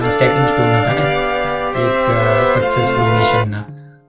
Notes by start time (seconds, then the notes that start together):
0.00 D4 A4 D5 F5
0.88 B3 G4
1.72 C4 C5 E5
2.16 B3
2.60 A3 F4 F5
3.05 B4